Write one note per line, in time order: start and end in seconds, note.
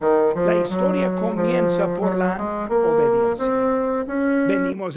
0.00 0.34 D#3
0.34 0.68 F3
0.69 1.35 F#3
1.35 2.00 F3
2.00 2.34 F#3
2.37 2.68 G#3
2.68 3.36 A#3
3.38 4.05 C4
4.07 4.73 C#4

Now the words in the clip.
La historia comienza por la obediencia. Venimos